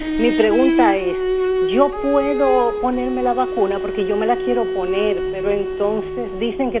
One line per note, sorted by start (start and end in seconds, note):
0.00 0.48 D#4
0.48 0.96 E4
0.96 1.92 F#4
1.92 2.89 G#4
2.93 6.77 F#4